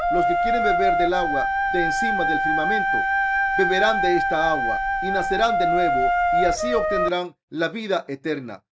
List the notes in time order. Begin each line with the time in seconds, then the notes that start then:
0.00 F5
1.11 G5
5.46 F5
6.56 D#5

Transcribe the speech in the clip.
Los que quieren beber del agua de encima del firmamento beberán de esta agua y nacerán de nuevo y así obtendrán la vida eterna.